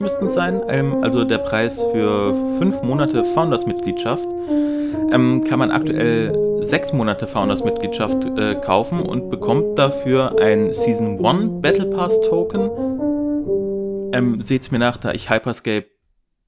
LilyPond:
\new Staff \with { instrumentName = "tuba" } { \time 4/4 \tempo 4 = 134 cis'8 c'8 ais4 c'4 cis'4 | ais4 c'4 cis'8 dis'8 f'4~ | f'2 d'4 dis'4~ | dis'4 dis4 gis4 cis'4~ |
cis'8 c'8 ais4 c'4 cis'4 | fis4 gis4 cis'4 a4 | ais4 f4 g4 a4 | ais8 c'8 d'4 g2 | }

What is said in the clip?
müssten es sein, ähm, also der Preis für fünf Monate Founders-Mitgliedschaft, ähm, kann man aktuell sechs Monate Founders-Mitgliedschaft äh, kaufen und bekommt dafür ein Season 1 Battle Pass Token. Ähm, seht's mir nach, da ich Hyperscape